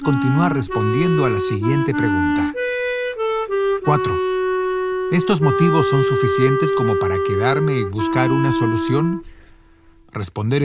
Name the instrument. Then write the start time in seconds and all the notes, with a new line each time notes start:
clarinet
0.00 C#4
0.68 F#4
1.59 E4
1.89 D4
2.53 B4
3.16 A4
3.48 G4
3.81 F#4
5.38 G4
7.95 E4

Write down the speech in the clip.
continuar respondiendo a la siguiente pregunta. 4. ¿Estos motivos son suficientes como para quedarme y buscar una solución? Responder